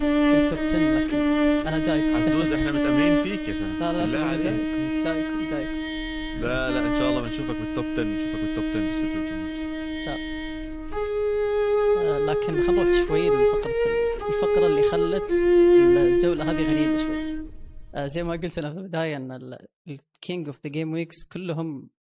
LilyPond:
\new Staff \with { instrumentName = "viola" } { \time 4/4 \tempo 4 = 110 d'4 dis'4 d'4 dis'4~ | dis'4 d'4 dis'2~ | dis'1~ | dis'16 d'4 dis'2~ dis'8.~ |
dis'1 | gis'2. f'4 | gis'4 ais'4 gis'2 | f'2 dis'2 | }